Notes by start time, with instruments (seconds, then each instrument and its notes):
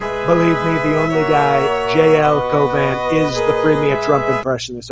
0.00 bassoon G#3, trombone G#4, violin B4 E5
1.09 bassoon A#3, trombone F#4, violin C#5
2.21 bassoon B3, violin B4 D#5
3.33 bassoon A#3, trombone G#4
3.88 bassoon G#3, violin E5